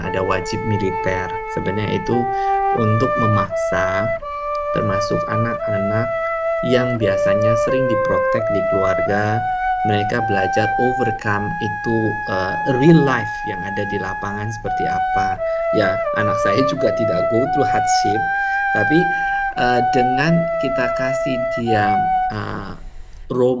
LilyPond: \new Staff \with { instrumentName = "flute" } { \time 4/4 \tempo 4 = 86 a'2. g'4 | d''4 e''4 d''2 | e''2 d''4 c''4 | e''4 fis''4. g''4. |
gis''1~ | gis''4 fis''4 e''4 d''4 | e''4 fis''4 g''2 | fis''4 e''2 fis''4 | }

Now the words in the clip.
ada wajib militer. Sebenarnya itu untuk memaksa termasuk anak-anak yang biasanya sering diprotek di keluarga mereka belajar overcome itu uh, real life yang ada di lapangan seperti apa. Ya, anak saya juga tidak go through hardship, tapi uh, dengan kita kasih dia uh, role